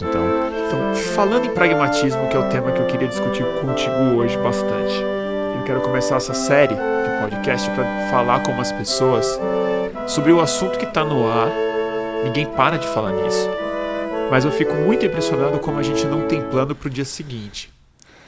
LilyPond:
<<
  \new Staff \with { instrumentName = "clarinet" } { \time 4/4 \tempo 4 = 115 a'4 c''2 f''4 | e''4 d''2 e''4 | d''1 | e''4 fis''4 g''2~ |
g''4 e''4 d''4 e''4~ | e''4 cis''2. | e''4 d''2 cis''4 | b'2 a'2 | }
  \new Staff \with { instrumentName = "viola" } { \time 4/4 e'4 a'2.~ | a'2 g'2~ | g'1~ | g'4 a'4 b'2~ |
b'4 g'4 a'4 b'4~ | b'4 a'2. | b'4 a'4 b'4. a'8~ | a'4 gis'4 e'2 | }
  \new Staff \with { instrumentName = "horn" } { \time 4/4 c'4 e'4 a4 d'4 | c'2 b4 c'4 | b2 d'2 | c'2 d'2~ |
d'4 c'2 b4~ | b4 e'2.~ | e'4 fis'4 e'4. fis'16 g'16 | fis'4 e'8 d'8 cis'2 | }
  \new Staff \with { instrumentName = "bassoon" } { \time 4/4 a4. g8 f8 e8 d4 | a8 g8 f4 g8 e8 d8 c8 | g2. b4 | c'4 a4 g2~ |
g4 c'4 fis4 gis4~ | gis4 a2. | gis4 fis4 gis4 a4 | d4 e4 a,2 | }
>>